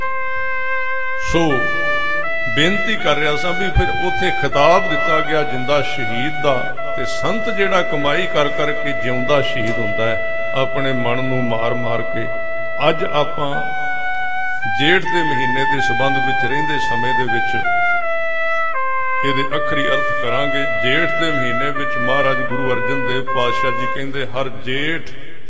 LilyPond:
\new Staff \with { instrumentName = "trumpet" } { \time 4/4 \tempo 4 = 80 c''2 d''4 e''4 | fis''4 g''4 e''4 fis''4~ | fis''4 e''2.~ | e''1~ |
e''2 fis''4. g''8 | a''4 g''4 a''4 g''8 f''8 | e''4 c''4 d''4 e''4~ | e''4 d''4 b'4 c''4 | }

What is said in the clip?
ਸੋ ਬੇਨਤੀ ਕਰ ਰਿਹਾ ਸਾਂ ਵੀ ਫਿਰ ਉੱਥੇ ਖਿਤਾਬ ਦਿੱਤਾ ਗਿਆ ਜਿੰਦਾ ਸ਼ਹੀਦ ਦਾ ਤੇ ਸੰਤ ਜਿਹੜਾ ਕਮਾਈ ਕਰ ਕਰਕੇ ਜਿਉਂਦਾ ਸ਼ਹੀਦ ਹੁੰਦਾ ਹੈ, ਆਪਣੇ ਮਨ ਨੂੰ ਮਾਰ-ਮਾਰ ਕੇ। ਅੱਜ ਆਪਾਂ ਜੇਠ ਦੇ ਮਹੀਨੇ ਦੇ ਸਬੰਧ ਵਿੱਚ ਰਹਿੰਦੇ ਸਮੇਂ ਦੇ ਵਿੱਚ ਇਹਦੇ ਅਖਰੀ ਅਰਥ ਕਰਾਂਗੇ, ਜੇਠ ਦੇ ਮਹੀਨੇ ਵਿੱਚ ਮਹਾਰਾਜ ਗੁਰੂ ਅਰਜਨ ਦੇਵ ਪਾਤਸ਼ਾਹ ਜੀ ਕਹਿੰਦੇ, ਹਰ ਜੇਠ